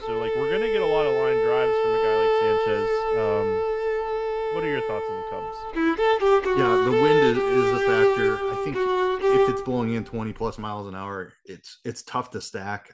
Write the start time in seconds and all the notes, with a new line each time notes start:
0.00 A4
5.74 E4
5.97 A4
6.20 G4
6.44 F#4
6.90 A4
7.34 G4
8.74 F#4
9.21 G4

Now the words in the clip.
So like we're gonna get a lot of line drives from a guy like Sanchez. Um, what are your thoughts on the Cubs? Yeah, the wind is a factor. I think if it's blowing in 20 plus miles an hour, it's it's tough to stack.